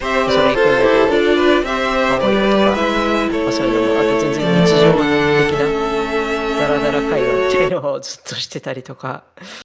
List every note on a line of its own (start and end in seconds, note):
0.00 0.54 C4
0.00 0.54 G4
0.00 0.27 C5
0.00 0.28 E5
0.28 0.55 B4
0.28 0.54 D5
0.54 0.81 F4
0.54 0.82 A4
0.54 1.36 A4
0.54 1.09 C5
0.81 1.08 E4
0.81 1.09 G4
1.08 1.62 D4
1.08 1.64 F4
1.08 1.64 D5
1.36 1.63 B4
1.62 2.18 C4
1.62 2.75 G4
1.62 2.19 C5
1.62 2.19 E5
2.19 2.73 G3
2.19 3.29 B4
2.19 2.74 D5
2.73 3.28 G#3
2.73 4.40 E4
2.73 3.29 E5
3.31 4.42 A3
3.31 7.70 A4
3.31 4.38 C#5
4.38 4.69 F3
4.38 4.94 A3
4.38 4.93 D5
4.69 4.97 E3
4.94 5.49 D3
4.94 5.49 D4
4.94 5.51 F#5
5.49 7.69 A3
5.49 7.15 C#4
5.49 7.16 E5
7.15 7.70 F#4
7.15 7.70 C#5